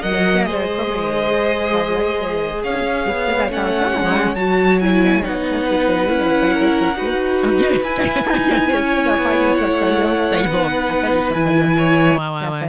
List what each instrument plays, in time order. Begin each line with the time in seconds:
0.00 cello F#3, viola A#4, violin D#5 F#5
0.44 cello G#3, viola G#4, violin C5 D#5
2.63 cello C#4, violin C#5 F5
3.07 cello B3
3.48 cello A3, viola C#4, violin F#5
3.95 cello G#3
4.35 cello F#3, viola F#4, violin A5
4.79 viola E4, violin G#5
5.22 cello B3, viola D#4, violin F#5
5.66 violin B4
6.07 cello C#4, viola E4
6.53 violin A#4
6.95 cello D#4, viola F#4, violin B4
7.83 cello E4, viola E4, violin G#5
8.26 cello D#4
8.71 cello C#4, violin C#5
9.17 cello B3
9.55 cello A3, violin F#5
10.45 cello B3, viola D#4, violin B4
11.32 cello E3, viola E4, violin G#5
11.78 violin C#5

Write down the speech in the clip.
Mais tu sais, elle a comme un petit problème de. Tu sais, un petit déficit d'attention, ma Ouais. Soeur. Fait que quand elle prend ses pelules, elle est bien, bien focus. OK. quand elle décide de faire des chocolats, ça y va. elle fait des chocolats. Ouais, ouais, elle ouais.